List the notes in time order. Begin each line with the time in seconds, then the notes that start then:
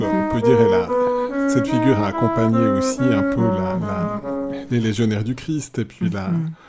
0.00 D#4
0.41 A#3
0.86 B3
1.28 C#4
1.67 D#4
2.12 E4
2.51 C4
2.97 C#4
3.37 F#3
3.79 G#3
4.20 C#3